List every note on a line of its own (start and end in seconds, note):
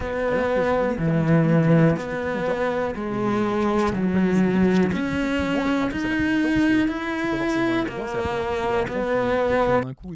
0.00 0.97 B3
0.98 1.96 E3
1.96 2.94 B3
2.95 3.93 G#3
3.93 4.91 F#3
4.92 5.90 C#4
5.91 6.88 D#4
6.88 7.86 E4
7.88 8.87 A#3
8.87 9.83 B3